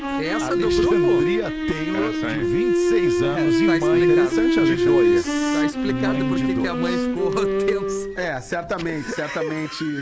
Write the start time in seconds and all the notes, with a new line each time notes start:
0.00 C#4
0.23 D#4
0.48 F4
1.42 D#4
2.39 F4
3.35 E4
3.81 F4
4.31 E4
4.76 F4
5.24 D4
5.72 C4
6.68 B3
7.17 G3